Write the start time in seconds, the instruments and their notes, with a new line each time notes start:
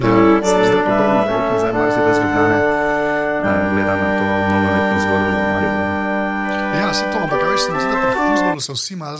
0.01 bassoon G3, trombone C#4, viola E4, clarinet A4
0.41 bassoon F#3, trombone D4, viola A4, clarinet D5
0.84 bassoon G3, viola B4, clarinet E5
1.27 bassoon A3, trombone C#4, viola A4
1.70 bassoon D3, trombone D4, clarinet F#5
3.41 bassoon G3, viola A#4, clarinet G5
6.43 viola B4
7.29 bassoon B3, trombone G4, viola D5
7.70 bassoon C4, viola E5, clarinet A5
7.93 trombone C5
8.14 bassoon D4, trombone F#4, viola D5
8.34 viola C5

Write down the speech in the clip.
Ja. Se mi zdi, da podobno, verjetno zdaj marsikdo iz Ljubljane uh, gleda na to nogometno zgodbo v Mariboru. ne. Ja, se to, ampak a veš, se mi zdi, da pri futbolu se vsi malo